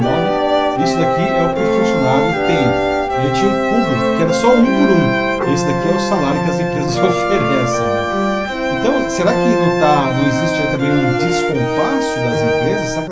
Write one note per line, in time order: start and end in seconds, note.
0.00 0.76 B3
0.00 0.22 E4
0.00 1.54 G4
0.00 0.78 D5
0.22 0.78 D4
0.76 1.53 C4
0.76 2.32 C4
0.76 1.55 E5
1.55 2.32 A3
1.55 2.32 A4
1.55 3.09 F5
2.32 3.08 B3
2.32 3.08 D4
2.32 3.86 G4
3.08 3.84 C4
3.08 4.46 C4
3.08 4.25 E5
3.84 4.61 A3
3.84 6.93 C5
4.28 4.63 F5
4.46 4.63 D4
4.63 5.40 G3
4.63 5.40 E4
4.63 5.40 G5
5.40 5.78 F3
5.40 8.48 F4
5.40 6.96 A5
5.78 6.17 G3
6.17 6.92 F3
6.92 7.31 A#3
6.92 8.47 D5
6.92 7.72 F5
7.33 7.70 A3
7.70 8.09 A#3
7.70 9.25 G5
8.09 8.46 G3
8.46 9.23 C4
8.46 9.24 E4
8.46 11.17 C5
9.24 10.01 F3
9.24 10.00 F4
9.24 10.01 A5
10.00 10.79 C4
10.00 10.77 D#4
10.00 10.78 G5
10.78 11.54 D4
10.78 11.55 F4
10.78 11.54 F5
11.17 13.08 A#4
11.54 12.31 D#4
11.54 13.08 D#4
11.54 13.08 G5
12.33 13.08 D#3